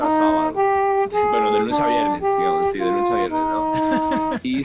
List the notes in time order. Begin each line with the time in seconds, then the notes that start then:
0.00 D#4
0.53 G4
1.11 G#4
1.67 D4
2.19 G4
2.74 F4
3.27 D#4